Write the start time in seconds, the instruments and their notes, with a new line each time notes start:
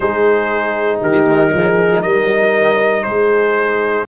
0.00 tuba G#3, trombone D#4, horn G#4, trumpet C5
1.01 tuba D#3, horn G4, trumpet A#4
1.53 tuba F3, horn G#4
2.02 tuba G3, horn A#4, trumpet D#5
3.03 tuba G#3, horn G#4, trumpet C5